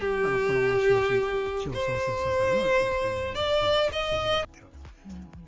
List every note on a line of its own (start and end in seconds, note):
0.00 1.67 G4
1.73 3.34 C5
3.34 3.90 D5
3.92 4.45 D#5